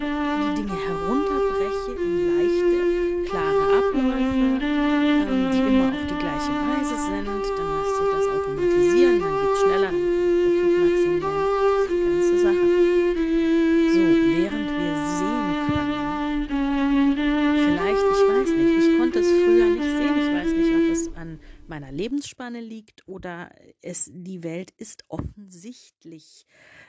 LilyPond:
\new Staff \with { instrumentName = "viola" } { \time 4/4 \tempo 4 = 91 d'4 g'2 f'4~ | f'4 g'4 c'4 d'4 | c'4 d'2 g'4~ | g'4 f'4 g'4 f'4~ |
f'4 g'4 f'2 | e'2 d'2~ | d'4 cis'4 d'4 g'4 | e'4 f'4 d'4 e'4 | }